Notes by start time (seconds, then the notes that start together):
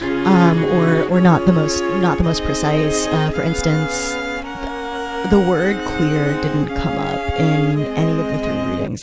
0.00 C#3 C#4 F4 G#4
0.54 D#4 F#4
1.09 C#4 F4 G#4 C#5
2.23 C4 D#4 D#5
3.33 B3 C#4 F5
4.42 A#3 A#4 F#5
5.54 C4 D#4 G#4
6.64 C#4 F5
7.74 G#3 C4 D#5